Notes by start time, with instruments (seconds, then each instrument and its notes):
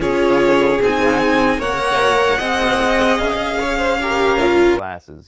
0.00 cello C#4, viola F4, violin G#4 C#5
0.82 cello C4, viola D#4, violin G#5
1.58 cello A#3, viola A#4, violin C#5 F#5
2.38 cello C4, viola G#4, violin D#5
3.18 cello C#4, violin F5
3.59 violin C#5
3.78 violin C5
4.01 viola G4, violin A#4
4.39 viola F4